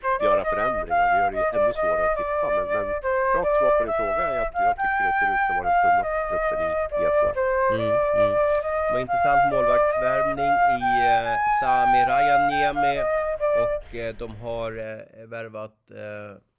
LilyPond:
\new Staff \with { instrumentName = "flute" } { \time 4/4 \tempo 4 = 139 c''8 d''8 dis''4 f''4 dis''8 d''8 | dis''4 d''2 c''4 | d''4 e''4. f''8 g''4~ | g''4 f''4 dis''2 |
d''4 c''4 d''2 | dis''4 f''4 d''4 dis''4 | f''4 g''4 gis''4 g''4 | f''4 g''8 f''8 dis''4 d''4 | }